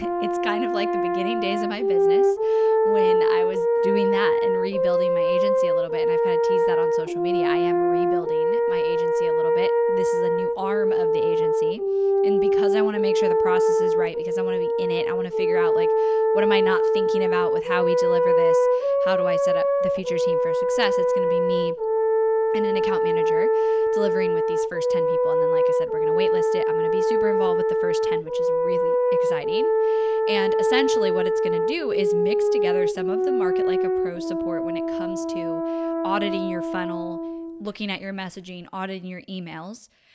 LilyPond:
\new Staff \with { instrumentName = "horn" } { \time 4/4 \tempo 4 = 51 f'4. g'8 a'4 ais'4 | c''4 ais'4 f'4 ais'4~ | ais'4 a'4 g'4 a'4 | ais'4 a'2 b'4 |
cis''4 b'4. a'4.~ | a'4 b'4 a'2 | b'4 a'2 gis'4 | fis'4 e'2. | }